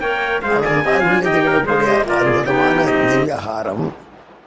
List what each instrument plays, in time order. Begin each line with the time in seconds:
0.00 cello A#3, clarinet A#4, trumpet C#5 G5
0.41 cello G#3, clarinet G#4, trumpet C5 F5
0.63 cello A#3, trumpet D5 G#5
0.84 cello C4, clarinet G4, trumpet D#5
0.99 clarinet F4, trumpet F5
1.06 cello D4
1.21 cello D#4, clarinet G4, trumpet D#5 G5
1.45 trumpet A#4
1.63 cello G#3, clarinet G#4, trumpet C5 F5
1.85 clarinet G4, trumpet D#5
2.02 cello A#3, clarinet F4, trumpet A#4 D5
2.25 trumpet G#4
2.45 cello B3, clarinet D#4, trumpet G4 G5
2.86 cello C4, trumpet D#5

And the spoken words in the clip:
அவன் மார்பிலே திகழக்கூடிய அற்புதமான திவ்யஹாரம்